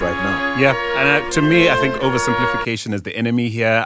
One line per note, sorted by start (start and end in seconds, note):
0.00 0.66 C#4
0.00 2.65 F4
0.00 0.65 G#4
0.00 1.31 C#5
0.65 1.34 A#3
0.65 1.32 A#4
1.31 2.01 A3
1.31 1.97 C5
1.31 2.01 C5
2.01 2.65 A#3
2.01 2.65 A#4
2.01 2.65 C#5